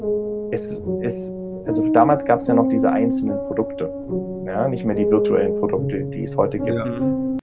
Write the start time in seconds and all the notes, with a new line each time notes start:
0.00 G#3
0.85 F#3
1.66 D#4
2.05 C#4
2.46 C4
3.26 C#4
4.09 F#3
4.94 G#3
5.77 C#3
6.58 C#4
6.99 C4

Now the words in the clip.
es ist, also damals gab es ja noch diese einzelnen Produkte. Ja, nicht mehr die virtuellen Produkte, die es heute gibt. Ja, mhm.